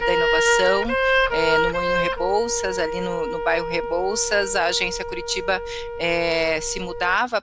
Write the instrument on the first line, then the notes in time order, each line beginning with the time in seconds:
oboe
0.00 A#4
0.88 C5
1.30 A#4
1.73 C5
2.16 A#4